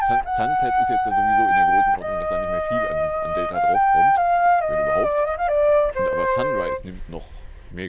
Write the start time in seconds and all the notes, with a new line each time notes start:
0.00 G5
0.25 F#5
1.09 G5
2.00 D#5
3.53 F5
3.73 G5
4.17 F5
4.61 D#5
5.04 D5
5.25 D#5
5.37 F5
5.48 D5
5.94 C5